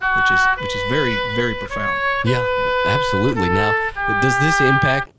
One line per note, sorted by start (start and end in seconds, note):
0.00 0.56 F#4
0.56 1.68 B4
1.69 2.25 C#5
2.25 3.35 B4
3.35 3.91 A4
3.95 5.06 G4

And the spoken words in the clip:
which is which is very very profound. Yeah, Yeah. absolutely. Now, does this impact